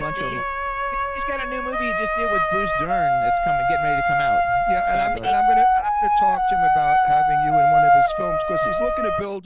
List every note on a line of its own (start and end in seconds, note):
0.00 1.71 C#5
1.71 2.87 D#5
2.87 5.18 F5
5.22 5.80 F#5
5.80 6.35 G#5
6.35 7.51 F#5
7.51 8.07 F5
8.07 9.22 D#5